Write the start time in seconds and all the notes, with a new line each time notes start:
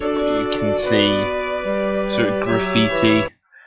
0.00 D4 F#4 A4 D5
0.82 B3 B4
1.63 G3 G4
2.45 F#3 C#5 E5
2.88 E3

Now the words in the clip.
you can see sort of graffiti